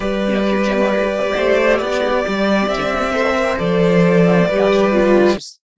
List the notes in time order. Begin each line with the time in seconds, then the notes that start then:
0.00 G3 G4 B4 D5
1.36 A3 C5
1.78 B3 D5
2.27 G3
2.67 C4 E5
3.12 A4 C5
3.34 A#4
3.57 F3 A4 D5
4.47 G3 G4 B4
4.92 F4